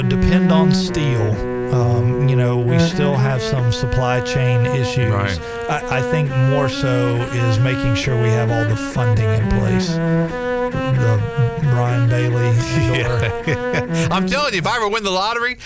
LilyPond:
\new Staff \with { instrumentName = "cello" } { \time 4/4 \tempo 4 = 134 fis2 ais,4 b,4~ | b,2 e8 fis8 gis8 a8 | b1 | ais4 b4 c'4 cis'4 |
c'16 cis'16 c'8 cis'4 a4 d'8 cis'8 | b8 a8 g8 fis8 e4 b4 | c'8 b8 ais4 b8 cis'8 dis'8 b8 | e'4 ais4 b4 e8 fis8 | }